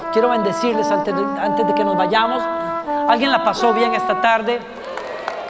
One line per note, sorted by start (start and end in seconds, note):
0.00 0.70 E4
0.70 1.06 D4
1.07 1.41 C#4
1.41 2.12 D4
2.14 2.85 E4
2.85 3.21 D4
3.21 3.57 E4
3.59 4.30 F#4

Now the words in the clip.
Quiero bendecirles antes de, antes de que nos vayamos. ¿Alguien la pasó bien esta tarde?